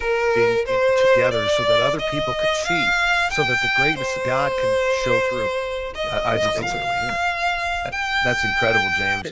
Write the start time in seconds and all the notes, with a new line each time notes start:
0.00 A#4
0.66 C5
1.31 D5
1.98 D#5
2.64 F5
3.30 G5
3.95 C5
5.95 D#5
6.61 F5
7.91 G5